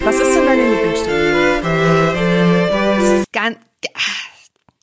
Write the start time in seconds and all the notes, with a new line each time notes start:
0.00 C4 E4 G4 C5
0.53 A3 A4
1.06 D4 F4 F5
1.32 B4
1.61 E3 G4 C5 E5
2.13 F3 A4 D5
2.70 G3 G4 B4
2.97 F4